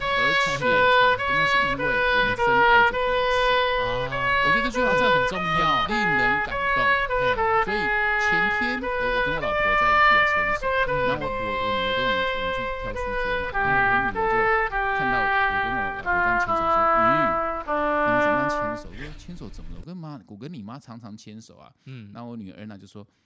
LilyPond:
\new Staff \with { instrumentName = "oboe" } { \time 4/4 \tempo 4 = 102 cis''4 b'4 cis''4 b'4 | ais'4 b'2 cis''4 | b'4 dis''4 gis'4 cis''4 | b'8 a'8 gis'2 b'4 |
d''2 c''8 b'8 c''4~ | c''2 b'4 g'4 | a'4 g'2~ g'16 f'8. | e'2 d'2 | }